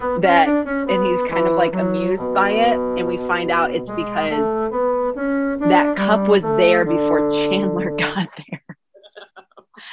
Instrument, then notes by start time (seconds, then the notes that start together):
bassoon
0.00 B3
0.23 C#4
0.44 D4
0.64 C#4
0.86 B3
1.29 E3
1.72 F#3
2.16 B2
3.86 G#3
4.29 A3
4.70 B3
5.15 C#4
5.59 D4
5.96 G3
6.41 A3
6.84 D3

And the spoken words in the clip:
that and he's kind of like amused by it and we find out it's because that cup was there before Chandler got there.